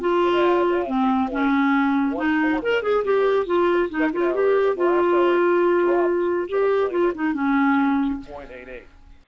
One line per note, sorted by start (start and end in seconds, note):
0.00 0.86 F4
0.86 1.29 C4
1.31 2.16 C#4
2.16 2.59 D#4
2.62 2.82 A#4
2.82 3.04 G#4
3.04 3.46 G4
3.46 3.89 F4
3.89 4.11 D#4
4.12 4.33 F4
4.33 4.76 G4
4.76 6.48 F4
6.48 6.91 G4
6.91 7.12 F4
7.14 7.33 D#4
7.33 8.19 C#4